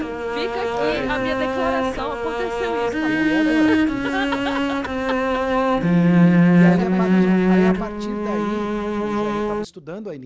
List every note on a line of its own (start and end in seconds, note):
0.00 0.95 A#3
0.95 1.92 C4
1.96 2.92 A#3
2.92 3.88 D#4
3.88 4.84 C#4
4.85 5.82 C4
5.82 6.78 F3
6.78 7.75 F#3
7.76 9.65 G#3